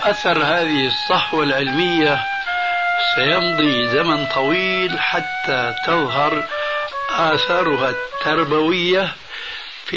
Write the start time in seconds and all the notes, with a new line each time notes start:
0.00 G#5
1.65 G5
2.45 F5
3.25 E5
3.64 D5
4.07 E5
4.88 F#5
6.07 E5
6.50 D5
6.92 C#5
7.30 B4
8.11 C#5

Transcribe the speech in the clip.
أثر هذه الصحوة العلمية سيمضي زمن طويل حتى تظهر آثارها التربوية في